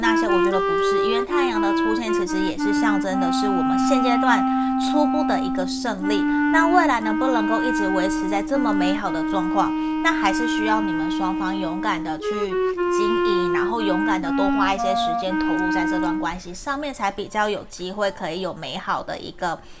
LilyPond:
\new Staff \with { instrumentName = "clarinet" } { \time 4/4 \tempo 4 = 118 e'8 f'8 g'4. f'8 e'4 | f'8 dis'8 d'4 c'2~ | c'2.~ c'8. d'16~ | d'4.~ d'16 dis'2~ dis'16~ |
dis'8. d'4 dis'2~ dis'16~ | dis'1 | gis'8 fis'8 f'2 dis'4 | cis'4 ais4 dis'2 | }